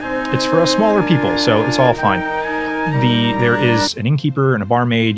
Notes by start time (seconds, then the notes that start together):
0.00 C4 D#4 C5 G#5
0.96 D4 F4 A#4
1.93 D#4 G5
2.43 G#5
2.91 G3 A#5
3.43 D4